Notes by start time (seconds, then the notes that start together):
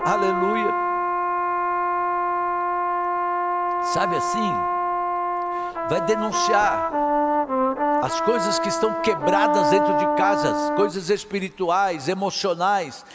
0.00 F4
5.74 E4
6.32 F4
6.62 E4
6.91 D4
7.47 C4
7.77 D4
8.06 E4
9.20 D4